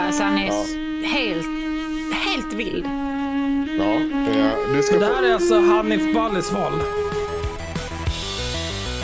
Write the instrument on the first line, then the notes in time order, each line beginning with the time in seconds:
viola
0.00 D4
0.43 D#4
2.81 C#4
3.66 D#4
4.10 C#4
4.52 G#4
5.15 F#4
5.38 F4
5.81 D#4
6.28 G#4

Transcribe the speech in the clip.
alltså han är Ja. helt, helt vild. Ja, eh, du ska Det få... här är alltså Hanif Balis val.